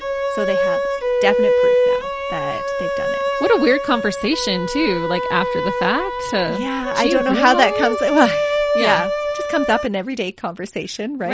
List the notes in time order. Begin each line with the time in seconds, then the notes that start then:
0.00 C#5
1.01 B4
2.01 C#5
4.31 B4
6.83 C#5
7.33 D5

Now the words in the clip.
So they have definite proof now that they've done it. What a weird conversation too. Like after the fact. To, Yeah, I don't know how that comes. Well, yeah. Yeah. it just comes up in everyday conversation, right?